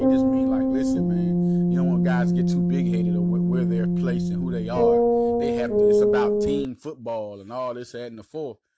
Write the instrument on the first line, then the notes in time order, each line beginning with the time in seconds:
tuba
0.00 C4
0.95 F3
4.75 A#3
5.68 G#3